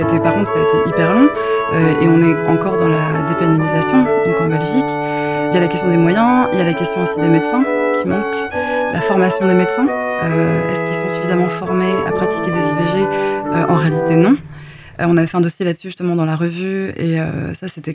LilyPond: <<
  \new Staff \with { instrumentName = "trumpet" } { \time 4/4 \tempo 4 = 134 a'8 b'8 cis''4 d''4 cis''4 | b'2 cis''4 a'4 | d''4 e''4 fis''2~ | fis''2 g''2 |
fis''4 e''4 fis''4 gis''4 | a''8 gis''16 a''16 fis''4 dis''4 e''4~ | e''2 cis''4 d''4~ | d''4 b'4 a'4 g'4 | }
  \new Staff \with { instrumentName = "horn" } { \time 4/4 e'4 a'4 b'4 a'4~ | a'4 gis'4 a'4 e'4 | fis'4 a'2.~ | a'2 b'4 a'4~ |
a'4 gis'4 a'4 b'4 | cis''2 b'2~ | b'2 a'2 | g'8 fis'8 g'4 fis'4 e'4 | }
  \new Staff \with { instrumentName = "trombone" } { \time 4/4 cis'8 d'8 e'2. | fis'4 e'2 cis'4 | d'4. cis'8 d'2~ | d'2. e'4 |
d'4 b4 cis'4 d'4 | e'4 a'4 fis'4 gis'4~ | gis'2 e'4 a4 | d'2~ d'8 c'8 b4 | }
  \new Staff \with { instrumentName = "tuba" } { \time 4/4 a,4 a4 gis4 a4 | d4 e4 a4. g8 | fis8 d8 a4 d2 | d'4 cis'4 b4 cis'4 |
d'2 cis'4 b4 | a2 b4 e4~ | e2 a8 g8 fis8 e8 | d4 g4 d4 e4 | }
>>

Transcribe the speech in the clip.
a été, par contre, ça a été hyper long, et on est encore dans la dépénalisation, donc en Belgique. Il y a la question des moyens, il y a la question aussi des médecins qui manquent, la formation des médecins. Est-ce qu'ils sont suffisamment formés à pratiquer des IVG En réalité, non. Euh, on avait fait un dossier là-dessus justement dans la revue et euh, ça c'était